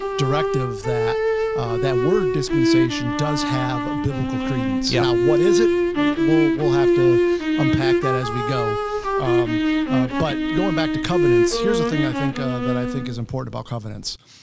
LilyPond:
\new Staff \with { instrumentName = "viola" } { \time 4/4 \tempo 4 = 146 g'2 a'2 | fis'2 e'4 d'4~ | d'2 c'2 | f'2~ f'8 d'8 e'4 |
f'2 dis'4 f'8 g'8 | gis'2 g'8 f'8 dis'4 | c'8 cis'8 dis'2 f'4 | ais4 dis'8 cis'8 b2 | }